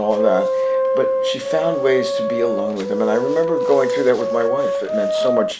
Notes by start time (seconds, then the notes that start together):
0.00 C5
1.38 C#5
2.77 B4
4.14 C#5
4.85 D#5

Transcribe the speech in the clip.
all of that. But she found ways to be alone with him, and I remember going through that with my wife. It meant so much